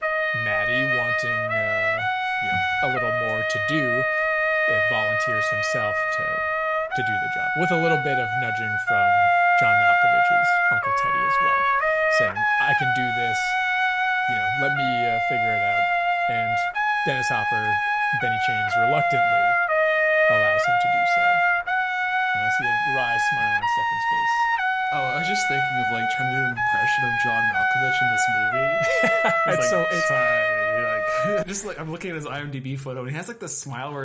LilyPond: \new Staff \with { instrumentName = "trumpet" } { \time 4/4 \tempo 4 = 61 dis''4. e''8 fis''4 dis''4~ | dis''2. fis''4~ | fis''4 f''2 cis''4 | dis''8 gis''8 fis''2 f''4~ |
f''4 gis''4. fis''8 f''4 | dis''4 f''4 fis''4 gis''4 | ais''4 fis''2 gis''4 | fis''4 e''4 dis''2 | }